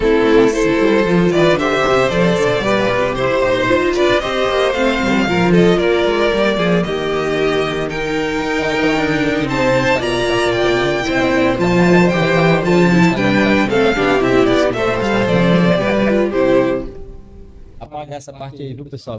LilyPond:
<<
  \new Staff \with { instrumentName = "violin" } { \time 4/4 \tempo 4 = 114 a'4 c''4. d''8 e''4 | d''2 c''4. d''8 | dis''4 f''4. dis''8 d''4~ | d''4 dis''2 g''4~ |
g''2 a''4 ais''4 | g''2 a''4 g''4 | a''4 g''4 f''4 e''8 d''8 | e''8 f''8 d''2 c''4 | }
  \new Staff \with { instrumentName = "violin" } { \time 4/4 e'4 a'4. b'8 c''4~ | c''4 b'4 c''4. b'8 | c''2 ais'8 a'8 ais'4~ | ais'8 gis'8 g'2 ais'4~ |
ais'2 c''4 d''4~ | d''4 c''2.~ | c''4 b'4 a'8 g'4. | c''2 b'4 g'4 | }
  \new Staff \with { instrumentName = "viola" } { \time 4/4 c'4 e'4 f'4 g'4 | a'4 g'2 f'4 | g'4 c'4 f'2 | ais2. dis'4~ |
dis'2. f'4~ | f'4 e'4 f'4 g'4 | f'8 e'8 d'4 c'8 d'8 e'4 | a'2 g'8 f'8 e'4 | }
  \new Staff \with { instrumentName = "cello" } { \time 4/4 a4. g8 f8 e8 d8 c8 | f8 d8 g8 f'8 e'8 dis'4 d'8 | c'8 ais8 a8 g8 f4 ais8 gis8 | g8 f8 dis2. |
dis'4 d'4 c'4 ais4~ | ais4 c'4 f4 e4 | f4 g4 a8 b8 c'8 b8 | a8 g8 f4 g4 c4 | }
>>